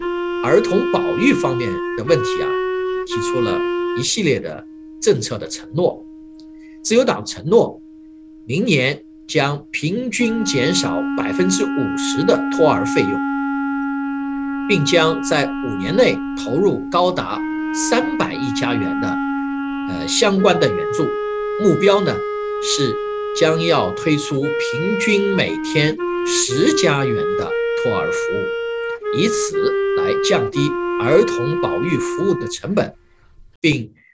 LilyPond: \new Staff \with { instrumentName = "clarinet" } { \time 4/4 \tempo 4 = 59 f'2 fis'4 f'4 | dis'1~ | dis'2 cis'2~ | cis'1~ |
cis'4 dis'4 cis'2 | gis'1 | ais'4 dis'8 f'8 g'8 gis'8 ais'4~ | ais'8 gis'8 g'4 f'2 | }